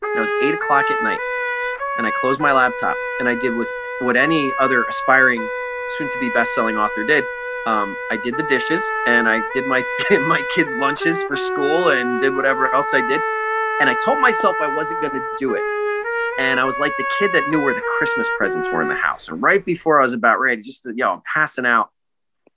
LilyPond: \new Staff \with { instrumentName = "trumpet" } { \time 4/4 \tempo 4 = 101 gis'4 a'4 b'4 cis''4 | b'2. cis''4~ | cis''4 b'2.~ | b'2 a'2 |
b'2 a'8 g'8 fis'4~ | fis'4 a'2.~ | a'2 gis'4 ais'8 b'8 | cis''4. b'8 ais'4 fis'4 | }